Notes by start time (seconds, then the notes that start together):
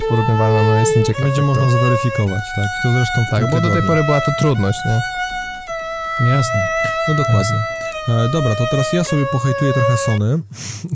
0.00 A4
1.13 C#5
2.26 F#5
3.40 E5
4.54 F#5
5.67 E5
7.92 D#5
9.06 C#5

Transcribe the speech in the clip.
porównywalna, no jestem ciekaw. Będzie można to... zweryfikować, tak, i to zresztą w Tak, bo do tej pory była to trudność, nie? Jasne. No dokładnie. Jasne. E, dobra, to teraz ja sobie pohejtuję trochę Sony.